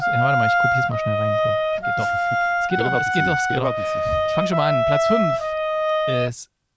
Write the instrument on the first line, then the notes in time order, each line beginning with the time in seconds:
clarinet
0.00 F5
0.90 D#5
1.82 F5
2.70 F#5
3.61 D#5
4.50 E5
5.39 D#5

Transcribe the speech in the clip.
Warte mal, ich kopier's mal schnell rein. So, es geht doch. Es geht doch, es geht doch, es geht doch. Ich fange schon mal an. Platz 5 ist